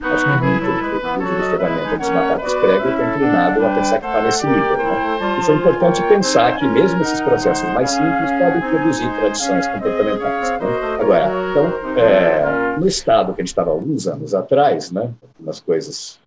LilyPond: <<
  \new Staff \with { instrumentName = "flute" } { \time 4/4 \tempo 4 = 150 b'2. cis''8 dis''8 | e''8 gis''8 fis''4 d''4 e''4 | fis''4 g''4 fis''4 g''4~ | g''4 a''4 gis''8 g''4 gis''8~ |
gis''4. fis''2 f''8~ | f''4 fis''8 gis''2 f''8~ | f''8 dis''4 f''4 dis''4 cis''8~ | cis''4 c''2 ais'4 | }
  \new Staff \with { instrumentName = "oboe" } { \time 4/4 fis'4 gis'8 a'8 b'4 a'4 | b'4 cis''4 b'4. a'8~ | a'4 b'4 c''4 d''4 | c''2~ c''8 cis''4 c''8~ |
c''8 ais'2 c''4 gis'8~ | gis'2~ gis'8 c''4 gis'8~ | gis'8 dis''4 cis''4 c''4 ais'8~ | ais'2 a'4 f'4 | }
  \new Staff \with { instrumentName = "clarinet" } { \time 4/4 dis'4 e'4. b8 fis'4 | e'8 dis'8 cis'4 fis'4 e'4 | d'2 a'4 g'4 | e'4 f'2~ f'8 dis'8~ |
dis'8 f'4 dis'2 cis'8~ | cis'4. dis'2 cis'8~ | cis'8 gis'2 fis'4 f'8 | fis'4. dis'8 c'8 f'16 dis'16 cis'4 | }
  \new Staff \with { instrumentName = "bassoon" } { \time 4/4 b4 e8 fis8 gis8 e8 fis4 | gis4 ais4 b4 cis'4 | d'4 g4 a4 ais4~ | ais8 a8 g8 f4 ais4 c'8~ |
c'8 cis'4 dis'4 gis4 cis8~ | cis8 cis'4 c'4 gis4 cis'8~ | cis'8 c'4 cis'8 c'8 ais8 a8 ais8 | fis4 dis8 c8 f4 ais,4 | }
>>